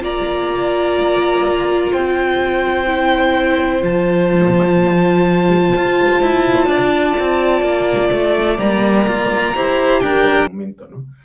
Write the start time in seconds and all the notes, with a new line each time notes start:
0.00 A#3 F4 D5 A#5
1.92 C4 C5 G5
2.86 E4
3.81 F3 F4 A5
5.76 F4
6.21 E4
6.66 D4 D5
7.19 C4
7.61 A#3
8.12 A3
8.58 G3 A#3 A#5
9.07 F4
9.54 E4 G4 C5
10.00 D4 A#4 G5